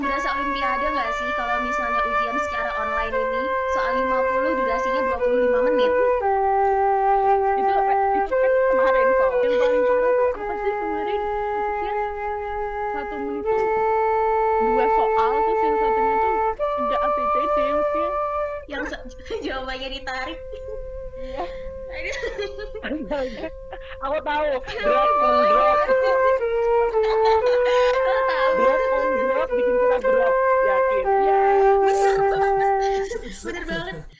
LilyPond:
\new Staff \with { instrumentName = "flute" } { \time 4/4 \tempo 4 = 58 cis''4 d''2 c''4~ | c''4 b'4 g'2 | c''4 b'4 gis'2~ | gis'4 a'2. |
d''2 c''2~ | c''1 | d''4 c''8 ais'8 a'8 b'8 c''4~ | c''8 b'8 c''4 g'2 | }